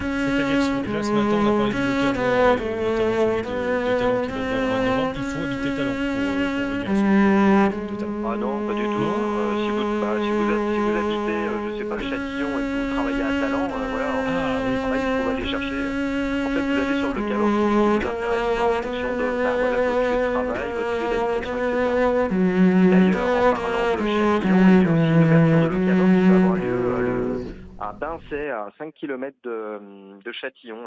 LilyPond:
\new Staff \with { instrumentName = "cello" } { \time 4/4 \tempo 4 = 70 cis'4 gis4 cis'8 b8 a4 | b4 c'4 cis'2 | g4 gis2.~ | gis2 cis'2 |
c'2 cis'2 | gis4 ais4 b2 | ais4 b4 fis4 b8 ais8 | gis8 fis8 e4 fis4 b,4 | }